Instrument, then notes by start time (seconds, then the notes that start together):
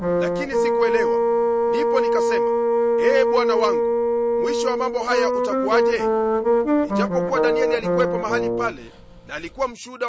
bassoon
0.00 F3
0.51 A#3
5.06 B3
5.48 C4
5.69 A#3
5.97 A3
6.43 A#3
6.64 D4
6.89 G3
7.08 F3
7.33 D#3
7.82 F3
8.25 A#2